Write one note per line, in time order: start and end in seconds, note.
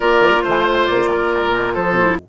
0.00 0.43 A#3
0.00 1.97 F4
0.00 0.43 A#4
0.00 0.42 D5
0.42 0.87 A3
0.42 0.85 C5
0.42 1.09 C5
0.85 1.75 A#3
0.85 1.73 D5
1.12 1.73 A#4
1.73 2.19 F3
1.73 2.17 A4
1.73 2.17 C5
1.99 2.19 E4